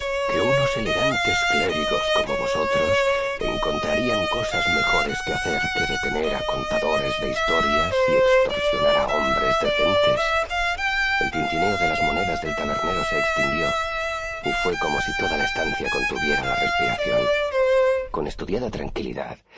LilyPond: \new Staff \with { instrumentName = "violin" } { \time 4/4 \tempo 4 = 106 cis''4. dis''8 f''4 dis''4 | cis''2 dis''2 | f''4 fis''2 dis''4~ | dis''4 e''4 c''4 d''4 |
e''4 d''4 e''8 f''8 g''4 | f''2 e''2~ | e''4. f''8 g''2 | gis''8 g''8 f''4 d''4 c''4 | }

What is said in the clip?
que unos elegantes clérigos como vosotros encontrarían cosas mejores que hacer que detener a contadores de historias y extorsionar a hombres decentes. El tintineo de las monedas del tabernero se extinguió, y fue como si toda la estancia contuviera la respiración. Con estudiada tranquilidad,